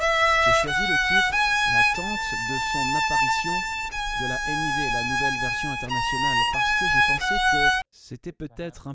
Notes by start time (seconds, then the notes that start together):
0.00 E5
0.67 F#5
1.32 G#5
1.94 A5
3.91 G#5
5.89 A#5
6.53 G#5
7.20 F#5